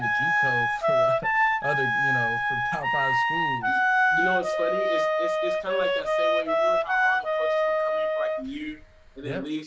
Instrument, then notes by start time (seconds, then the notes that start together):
clarinet
0.00 G#5
0.81 E5
1.22 A5
1.61 G#5
2.81 A#5
3.61 F#5
4.42 D#5
5.66 C#5
6.04 D#5
6.45 E5
6.86 F#5
7.23 D#5